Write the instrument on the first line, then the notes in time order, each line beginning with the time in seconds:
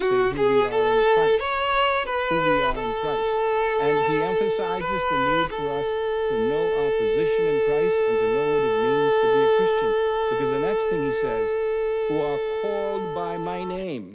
violin
0.00 F#4
0.36 G#4
0.71 A4
1.39 C#5
2.05 B4
2.74 A4
4.80 B4
5.50 A4